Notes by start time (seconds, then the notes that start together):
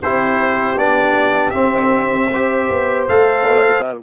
0.02 C4 E4 G4 C5
0.76 B3 D4 D5
1.50 C4 E5
2.30 G4 C5
2.70 B3
3.08 A3 A4 F5